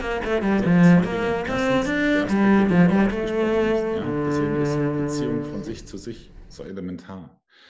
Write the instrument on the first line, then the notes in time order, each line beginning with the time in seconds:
cello
0.00 A#3
0.24 A3
0.41 G3
0.65 F3
1.03 A#3
1.48 C4
1.85 D4
2.28 G3
2.69 F3
2.89 G3
3.10 A3
4.01 D3